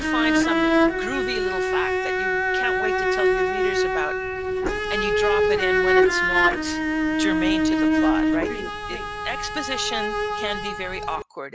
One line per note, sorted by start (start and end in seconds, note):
0.00 0.43 D#4
0.43 0.89 E4
0.89 4.64 F#4
4.67 5.58 G#4
5.58 6.05 F#4
6.06 6.52 F4
6.53 8.41 D#4
8.43 11.22 G#4